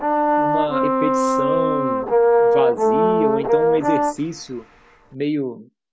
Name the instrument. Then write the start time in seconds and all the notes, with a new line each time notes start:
trombone
0.00 D4
0.68 C4
2.08 A#3
2.75 A3
3.45 A#3
3.80 D4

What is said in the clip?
uma repetição vazia ou então um exercício meio